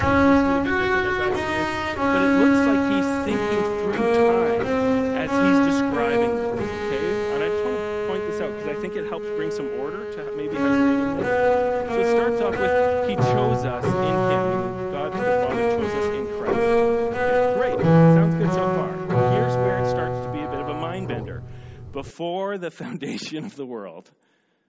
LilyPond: \new Staff \with { instrumentName = "double bass" } { \time 4/4 \tempo 4 = 91 cis'4 fis'4 dis'4 cis'4~ | cis'4 gis4 ais4 c'4 | cis'4 ais4 gis2~ | gis1 |
cis'4 b4 ais4 b4 | b,4 fis2 b8 ais8 | gis4 ais4 b4 e4 | fis4 b,2. | }